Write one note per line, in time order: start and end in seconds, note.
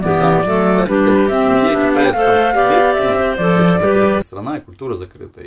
0.00 0.44 E3
0.00 0.44 B3
0.00 0.45 G4
0.00 0.84 D5
0.44 0.86 F#3
0.44 0.87 A3
0.44 0.87 A4
0.87 1.30 G3
0.87 1.29 D4
0.87 2.14 G4
0.87 1.28 B4
1.28 1.70 C4
1.28 1.72 C4
1.28 1.91 E5
1.70 2.13 B3
1.70 2.12 D4
1.94 2.04 F5
2.04 2.12 G5
2.12 2.55 A3
2.12 2.53 A4
2.12 2.55 C5
2.12 2.93 F5
2.53 2.97 B3
2.53 3.37 G4
2.53 3.16 D5
2.93 3.37 C4
2.93 3.35 E5
3.16 3.79 C5
3.36 3.79 F3
3.36 3.81 A4
3.36 4.20 D5
3.81 4.22 G3
3.81 4.22 G4
3.81 4.22 B4